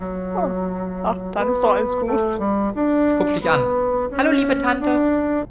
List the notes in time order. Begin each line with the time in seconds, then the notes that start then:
0.00 F#3
1.36 B3
2.06 A3
2.38 G3
2.75 D4
3.41 B3
4.10 C#4
4.79 D4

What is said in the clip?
Oh. Ach, dann ist doch alles gut. Es guckt dich an. Hallo, liebe Tante.